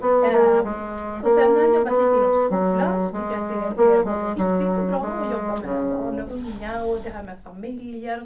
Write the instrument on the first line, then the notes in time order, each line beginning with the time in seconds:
bassoon
0.00 B3
0.31 A#3
0.63 G#3
1.23 A#3
1.87 B3
2.49 F#3
3.12 G#3
3.76 A#3
4.04 G#3
4.38 F#3
5.01 G#3
5.62 C#3